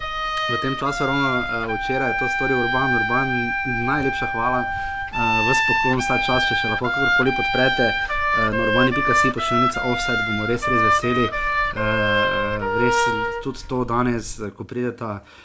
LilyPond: \new Staff \with { instrumentName = "oboe" } { \time 4/4 \tempo 4 = 143 dis''2 f''2 | g''1~ | g''1~ | g''16 a''2 g''4.~ g''16~ |
g''16 f''4 g''2 d''8.~ | d''16 c''4 d''4 e''4 f''8.~ | f''4~ f''16 d''4 dis''8. d''4 | c''2 ais'2 | }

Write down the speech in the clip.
V tem času, ravno uh, včeraj, je to storil Urban, Urban, najlepša hvala. Uh, Ves poklon, vsa čas, če še lahko kakorkoli podprete, uh, na urbani.si pošiljnica offside, bomo res, res veseli. Uh, uh, res tudi to danes, eh, ko prideta